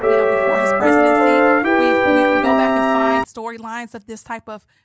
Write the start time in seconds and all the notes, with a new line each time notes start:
0.00 A3 G4 C#5 E5
0.40 G3
0.80 D4 A4 D5 F5
1.19 C5
1.62 E4 G4 B4 G5
2.04 D4
2.41 C4 E5 A#5